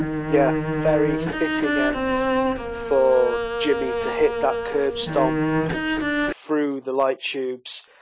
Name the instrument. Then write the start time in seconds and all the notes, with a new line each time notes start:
cello
0.00 D#3
1.32 D#4
1.63 D4
1.93 C4
2.56 A#3
5.06 D#3
5.73 D#4
6.00 D4